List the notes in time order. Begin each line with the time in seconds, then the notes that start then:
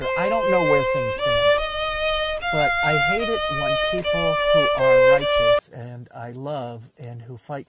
0.01 C5
1.18 D5
1.57 D#5
2.41 F5
3.19 D#5
4.04 D5
4.78 C5
5.20 D5